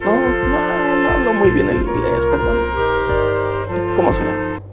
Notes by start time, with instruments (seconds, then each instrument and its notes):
0.00 bassoon F3, clarinet F4, oboe A4, flute C5
1.84 bassoon A#3, oboe A#4, flute C#5
2.30 flute C5
2.73 bassoon D#3, clarinet G4
3.67 bassoon F3, clarinet F4, oboe A4
4.12 clarinet D#4